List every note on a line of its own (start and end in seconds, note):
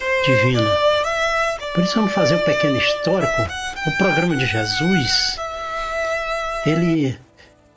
0.00 0.52 C5
0.54 1.03 D5
1.03 1.57 E5
1.60 3.20 D5
3.20 3.47 E5
3.48 3.75 F#5
3.75 4.29 G5
4.29 5.36 F#5
5.36 6.95 E5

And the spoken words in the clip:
divino. Por isso vamos fazer um pequeno histórico. O programa de Jesus, ele